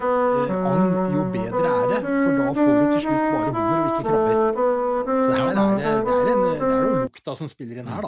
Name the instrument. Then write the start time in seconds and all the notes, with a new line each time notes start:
bassoon
0.00 B3
0.47 F#3
1.50 B3
2.01 C#4
2.54 D4
3.03 D#4
3.52 E4
4.03 A3
4.54 B3
5.05 C4
5.53 G3
5.83 A3
6.03 B3
6.59 C4